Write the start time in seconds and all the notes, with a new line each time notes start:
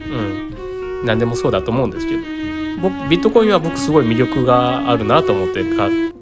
0.00 D#4
0.57 F#4
1.95 E4
2.23 D#4
2.78 C#4
3.34 B3
3.62 C#4
3.90 D#4
4.45 C#4
5.00 F#4
5.56 E4